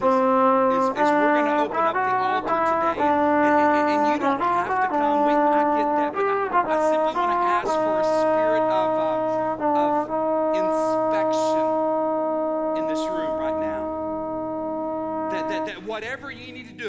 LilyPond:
\new Staff \with { instrumentName = "trombone" } { \time 4/4 \tempo 4 = 122 c'2 d'4. e'8 | fis'4 e'4 d'2~ | d'8 cis'8 f'8 fis'8 d'2~ | d'8 g'8. f'16 dis'4 f'4 dis'8~ |
dis'2.~ dis'8 d'8~ | d'8 dis'2.~ dis'8~ | dis'1~ | dis'1 | }